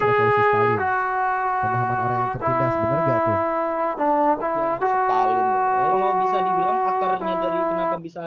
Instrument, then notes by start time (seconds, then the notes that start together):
trombone
0.00 G#4
0.78 F#4
2.41 E4
3.97 D4
4.40 E4
4.80 F#4
7.20 E4